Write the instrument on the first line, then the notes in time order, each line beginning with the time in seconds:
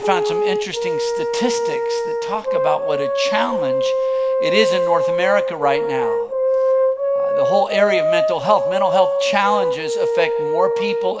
horn
0.00 G#4
0.73 A#4
2.44 C5
2.77 C#5
3.49 C5
5.58 A#4
6.29 C5
6.96 C#5
7.67 D#5
8.37 C#5
9.42 B4
9.77 A#4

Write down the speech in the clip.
found some interesting statistics that talk about what a challenge it is in North America right now. Uh, the whole area of mental health. Mental health challenges affect more people